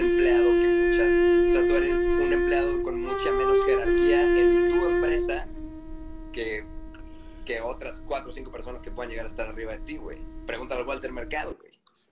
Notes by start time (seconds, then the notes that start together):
0.00 F4
3.05 G4
3.84 F4
5.37 D#4